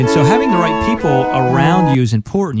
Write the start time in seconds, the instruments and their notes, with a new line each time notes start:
0.00 double bass C#4, saxophone E4, violin A4, flute A5
0.49 double bass A3, violin C#5
0.99 double bass B3, saxophone D#4, violin B4, flute F#5
1.47 double bass E3, saxophone E4, flute G#5
1.72 saxophone D#4